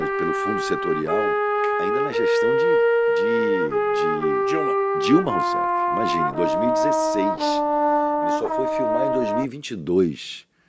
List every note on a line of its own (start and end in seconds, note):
0.00 1.05 G4
1.07 2.11 G#4
2.11 3.69 A#4
3.70 4.20 G#4
4.20 5.25 G4
5.27 6.32 F4
6.32 7.37 D#4
7.37 8.43 D4
8.46 9.45 D#4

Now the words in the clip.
pelo fundo setorial, ainda na gestão de, de, de Dilma. Dilma Rousseff. Imagine, 2016. Ele só foi filmar em 2022.